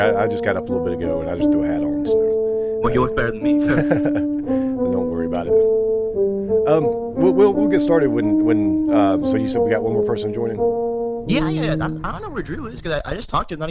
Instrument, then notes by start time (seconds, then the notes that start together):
tuba
0.00 A#3
0.68 B3
1.03 C#4
1.39 D4
2.05 A3
3.41 D4
4.46 C4
4.76 B3
5.46 A3
6.14 G3
6.47 A3
6.81 A#3
7.15 C4
7.53 D4
8.21 D#4
8.87 D4
9.22 C4
9.53 A#3
9.87 G#3
10.57 A#3
11.27 D#3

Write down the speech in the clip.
I, I just got up a little bit ago, and I just threw a hat on. So well, you look better than me. don't worry about it. Um, we'll we'll, we'll get started when when. Uh, so you said we got one more person joining. yeah, yeah. yeah. I'm, I don't know where Drew is because I, I just talked to him not